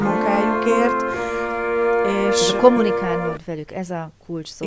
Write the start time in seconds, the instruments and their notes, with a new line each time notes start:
0.00 double bass A3, trombone D4, trumpet F4, flute C5
0.59 trombone C4
1.13 trombone A#3, double bass A#3, flute D5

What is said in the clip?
munkájukért. És... Ez a kommunikálnod velük, ez a kulcs szó.